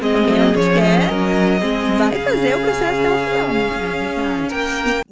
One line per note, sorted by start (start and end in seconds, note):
0.00 0.27 G#3
0.00 0.53 C4
0.00 1.07 G#4
0.00 0.55 D#5
0.27 0.53 F#3
0.53 1.08 F3
0.53 1.59 C#4
0.53 0.80 C#5
0.80 2.13 D#5
1.07 1.61 F#3
1.07 1.59 A#4
1.59 2.11 G#3
1.59 2.13 C4
1.59 4.48 G#4
2.11 3.70 C#3
2.11 5.03 C#4
2.11 4.50 F5
3.72 4.51 C#4
4.48 5.03 A#3
4.48 5.01 A#4
4.48 5.03 G5